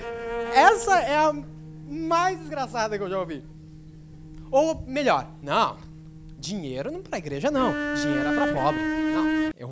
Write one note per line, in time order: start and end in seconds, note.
0.00 0.94 A#3
0.94 7.61 D#3
7.61 8.56 D4
8.58 9.52 D#4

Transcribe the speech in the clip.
Essa é a mais desgraçada que eu já ouvi. Ou melhor, não, dinheiro não para a igreja não, dinheiro é para pobre. Não, eu